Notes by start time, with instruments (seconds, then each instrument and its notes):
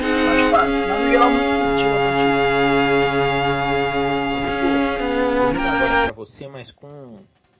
0.00 cello C4, viola D#4, violin G#4 F#5
0.54 cello C#4, viola C#4, violin F5
1.64 cello C#3
4.47 cello C#4
4.99 cello B3
5.53 cello A#3, violin A#4 G5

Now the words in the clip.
Faz parte. Mas no geral, muito positivo a partida. Rodrigo, vou jogar agora para você, mas com